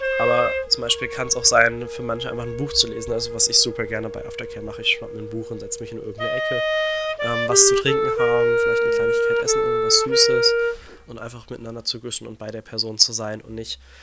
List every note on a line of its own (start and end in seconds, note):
0.00 0.64 C5
0.64 6.18 A#4
6.18 7.16 D#5
7.18 7.49 D5
7.49 7.82 G4
7.85 8.16 A4
8.16 9.45 A#4
9.45 10.09 A4
10.09 10.74 A#4